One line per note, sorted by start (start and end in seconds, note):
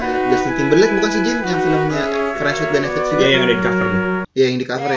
0.00 0.47 D#4
0.00 0.44 F#4
0.00 2.12 B4
0.00 0.47 F#5
0.44 1.39 E4
0.44 1.44 E4
0.44 1.42 G#5
1.42 1.88 D#4
1.42 1.90 F#4
1.42 1.89 F#5
1.88 2.35 C#4
1.88 2.35 G#4
1.88 2.83 E5
2.12 3.07 C#5
2.35 2.82 A#3
2.35 4.24 F#4
2.82 3.29 B3
2.82 3.30 D5
3.09 3.32 B4
3.32 4.25 F#3
3.32 4.25 A#4
3.32 4.25 C#5